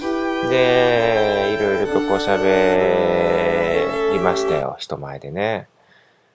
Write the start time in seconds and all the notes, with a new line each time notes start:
0.00 E4 G4 B4 G5
0.94 C#4 E4 A4
1.85 D4 F#5
2.76 G3 B4 E5
3.70 A3 C#4 A4
4.19 G4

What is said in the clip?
で、いろいろとこう喋りましたよ、人前でね。